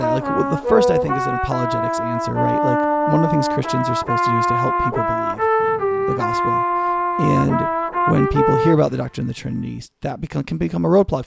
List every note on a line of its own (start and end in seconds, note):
0.00 0.21 D#4
0.21 0.63 C#4
0.63 1.06 B3
1.08 1.50 F#4
1.50 2.34 E4
2.34 3.63 D4
3.63 4.06 E4
4.07 4.92 F4
4.94 5.37 E4
5.38 5.79 A4
5.79 6.19 G4
6.19 7.48 F4
7.50 7.92 E4
7.93 8.14 F4
8.15 8.35 G4
8.35 8.77 A4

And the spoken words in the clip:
that. Like well, the first, I think, is an apologetics answer, right? Like one of the things Christians are supposed to do is to help people believe Mhm. the gospel, and when people hear about the doctrine of the Trinity, that become can become a roadblock